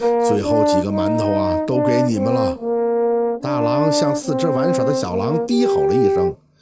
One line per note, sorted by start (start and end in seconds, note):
0.00 0.40 A#3
0.43 0.85 D4
0.85 1.69 D#4
1.69 2.12 D4
2.14 2.55 C4
2.55 3.40 A#3
3.40 4.22 D4
4.22 5.06 C4
5.09 5.49 A#3
5.49 6.33 G4